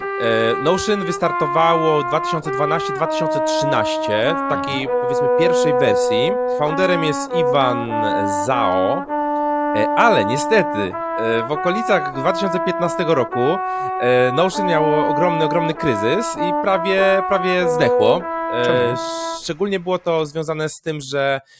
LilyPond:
\new Staff \with { instrumentName = "trombone" } { \time 4/4 \tempo 4 = 99 g'2 f'2 | g'4 dis'2 cis'4 | b2. cis'4 | b8 cis'8 d'4 cis'4 d'4~ |
d'2 e'4 fis'4 | e'2 fis'2 | d'2 e'4 d'8 e'8 | fis'4 b4 e'2 | }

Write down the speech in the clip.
e, Notion wystartowało 2012-2013 w takiej mhm. powiedzmy pierwszej wersji. Founderem jest Iwan Zao, e, ale niestety w okolicach 2015 roku Notion miało ogromny, ogromny kryzys i prawie, prawie zdechło. Czemu? Szczególnie było to związane z tym, że